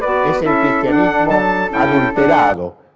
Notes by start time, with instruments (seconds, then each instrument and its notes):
0.00 bassoon B3, saxophone F#4, flute B4, trumpet D5
0.42 bassoon C#4, saxophone E4, flute A4, trumpet E5
0.85 bassoon D4, saxophone D4, trumpet F#5
1.28 bassoon F#3, trumpet A5
1.70 bassoon C#4, saxophone E4, trumpet G5
2.12 saxophone D4, bassoon D4, trumpet F#5